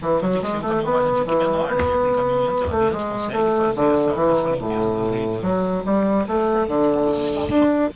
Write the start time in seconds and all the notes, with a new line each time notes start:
0.02 E3
0.21 F#3
0.42 G#3
0.62 A3
0.84 B3
1.25 E3
1.68 B3
2.70 A3
2.92 G#3
3.31 A3
3.75 D3
4.14 E3
4.60 A2
5.42 F#3
5.85 G3
6.27 A3
6.67 D3
7.49 D4